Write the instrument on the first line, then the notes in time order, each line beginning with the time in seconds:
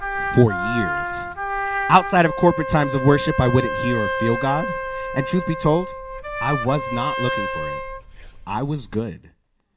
oboe
0.00 G4
0.47 F4
1.35 G4
2.23 C5
6.23 D5
6.67 C5